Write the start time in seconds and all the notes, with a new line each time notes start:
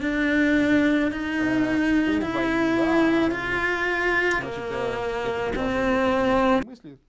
0.00 D4
1.11 D#4
2.21 E4
3.31 F4
4.41 A#3
5.55 C4